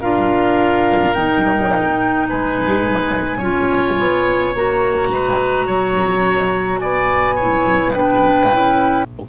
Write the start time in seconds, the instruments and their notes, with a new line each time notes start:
0.00 bassoon D4, clarinet F4, oboe A#4, flute F5
1.13 bassoon D#4, clarinet D#4, flute G5
2.28 bassoon G#3, oboe B4, flute G#5
3.37 bassoon C#4, clarinet F4, oboe C#5
3.99 bassoon B3
4.54 bassoon A#3, clarinet F#4, flute A#5
5.11 bassoon G#3, oboe B4
5.66 bassoon F#3, oboe C#5
6.78 bassoon B3, oboe D5, flute G#5
7.35 clarinet E4, oboe C#5
7.92 clarinet D4, oboe B4, flute G5
8.50 bassoon C#4, clarinet E4